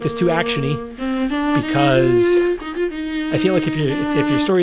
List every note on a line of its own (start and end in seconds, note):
0.00 0.97 A#3
0.98 1.30 C4
1.30 1.62 D4
1.62 1.92 D#4
1.92 2.57 F4
2.60 2.75 D#4
2.75 2.90 F4
2.90 3.87 D#4
3.88 4.50 D4